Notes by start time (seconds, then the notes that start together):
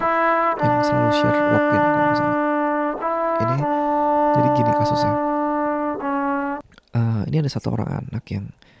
0.00 E4
0.57 D4
3.01 E4
3.59 D4
6.01 C#4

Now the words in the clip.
Yang selalu share log ini kalau nggak salah. Ini jadi gini kasusnya. Uh, ini ada satu orang anak yang